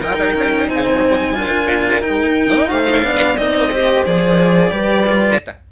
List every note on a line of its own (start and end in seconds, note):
0.00 0.34 D#4
0.00 1.34 D#4
0.00 0.67 A#4
0.00 0.69 G5
0.34 0.68 C#4
0.67 1.35 C4
0.67 1.35 C5
0.67 2.01 G#5
1.34 2.02 D4
1.34 2.00 F4
1.34 2.70 A#4
2.00 3.01 D#4
2.00 2.70 D#4
2.00 2.69 G5
2.70 3.03 A3
2.70 3.04 C5
2.70 3.36 F5
3.03 3.36 B3
3.03 3.36 D4
3.03 3.71 D5
3.36 4.04 C4
3.36 3.71 D#4
3.36 4.04 D#5
3.71 4.05 G4
3.71 4.71 C5
4.05 4.71 F3
4.05 4.71 G#4
4.05 5.38 D5
4.71 5.38 G3
4.71 5.04 G4
4.71 5.38 B4
5.06 5.38 F4